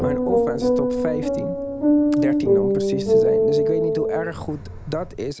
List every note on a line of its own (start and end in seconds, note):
0.00 0.29 B3
0.29 0.60 A#3
0.61 1.22 B3
1.22 1.81 C#4
1.81 2.43 D4
2.44 3.06 G3
3.06 4.29 A3